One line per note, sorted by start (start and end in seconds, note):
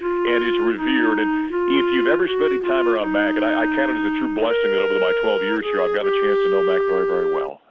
0.00 0.75 F4
0.75 1.49 D#4
1.49 2.24 F4
2.24 2.61 F#4
2.61 2.98 F4
2.99 4.46 D#4
4.46 5.58 A#4
5.60 5.98 G#4
6.00 7.49 G4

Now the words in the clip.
and is revered. And if you've ever spent any time around Mac, and I, I count it as a true blessing that over my 12 years here, I've gotten a chance to know Mac very, very well.